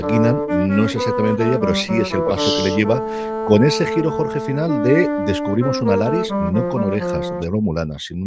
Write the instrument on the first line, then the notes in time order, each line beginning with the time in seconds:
bassoon
0.01 D3
0.47 D4
0.67 C#4
0.96 B3
1.38 A3
1.59 G3
1.87 F#3
2.09 E3
2.34 D3
2.82 A3
4.65 D4
5.60 C4
5.83 A#3
6.03 A3
6.29 G3
6.52 F3
6.74 G3
6.98 F3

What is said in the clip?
Guinan. No es exactamente ella, pero sí es el paso que le lleva con ese giro, Jorge, final de descubrimos una Laris, no con orejas de Romulana, sino